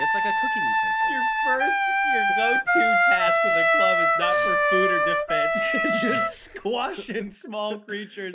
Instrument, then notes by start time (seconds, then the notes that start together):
trumpet
0.00 A5
1.59 G5
2.66 F5
3.19 E5
4.20 D5
5.28 E5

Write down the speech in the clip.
It's like a cooking utensil. Your first, your go-to task with a club is not for food or defense. It's just squashing small creatures.